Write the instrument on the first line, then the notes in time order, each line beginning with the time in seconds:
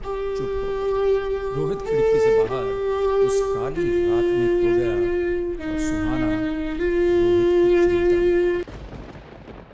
viola
0.03 G4
1.85 A4
2.48 G4
3.75 F4
5.58 D#4
6.79 F4